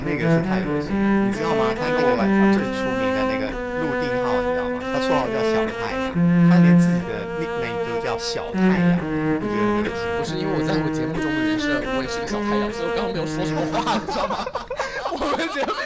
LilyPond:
\new Staff \with { instrumentName = "cello" } { \time 4/4 \tempo 4 = 137 d8 e8 fis8 d8 g4 a4 | b4 g4 c'2 | b2. c'4 | a4 ais8 c'8 f2 |
ais2.~ ais8 fis8 | f8 dis4 gis4 ais4 dis8~ | dis4. dis'4 d'8 c'8 ais8 | gis4 ais4 dis2 | }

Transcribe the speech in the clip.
那个是太恶心了，你知道吗？他那个我那完全不行最出名的那个陆定浩，你知道吗？他绰号叫小太阳，他连自己的 nickname 都叫小太阳，哎，你不觉得很恶心吗？不是因为我在我节目中的人设，我也是个小太阳，所以我刚刚没有说什么话，你知道吗？我们节